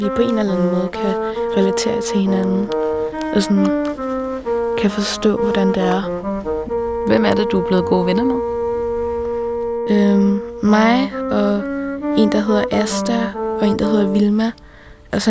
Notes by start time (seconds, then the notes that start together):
0.01 C4
0.46 F3
0.92 A3
1.33 A#3
2.24 A#2
2.66 D#3
3.11 D#4
3.55 D4
3.96 C4
4.44 A#3
4.86 G#3
5.35 A#3
5.77 D#3
6.01 F3
6.22 G3
6.43 D#3
6.67 A#3
10.65 G3
11.10 C4
11.56 C#4
12.00 D4
12.45 B3
12.70 A3
12.88 G3
13.32 A3
13.79 D3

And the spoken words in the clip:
vi på en eller anden måde kan relatere til hinanden. Og sådan kan forstå, hvordan det er. Hvem er det, du er blevet gode venner med? Øhm, mig og en, der hedder Asta, og en, der hedder Vilma, og så